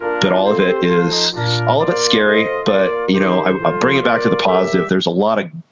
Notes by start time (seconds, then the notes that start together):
0.00 A#3 D4 F4 A#4
0.45 A3 C4 C5
0.65 G4
0.87 F3 F4 A4
1.11 D#4
1.33 A#2 D4 F4 A#4
1.77 A#3 F4 A#4 D5
2.23 A3 C5 D#5
2.66 A#3 A#4 D5
3.12 D#3 G4 C5
3.58 F3 F4 A4
4.00 A#3 A#4 D5
4.45 A3 G4 E5
4.71 G3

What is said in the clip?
but all of it is all of it's scary. But you know, I, I'll bring it back to the positive. There's a lot of